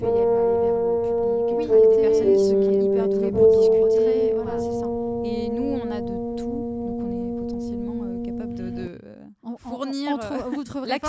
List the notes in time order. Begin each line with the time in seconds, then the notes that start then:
0.02 A#3
1.67 A3
2.22 G3
3.33 A3
4.44 A#3